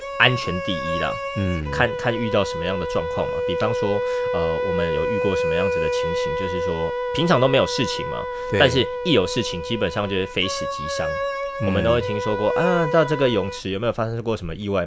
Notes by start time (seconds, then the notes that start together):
0.00 C#5
1.65 B4
10.40 C#5
11.99 B4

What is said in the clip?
安全第一啦，嗯，看看遇到什么样的状况嘛。比方说，呃，我们有遇过什么样子的情形，就是说平常都没有事情嘛，但是一有事情，基本上就是非死即伤。我们都会听说过啊，到这个泳池有没有发生过什么意外？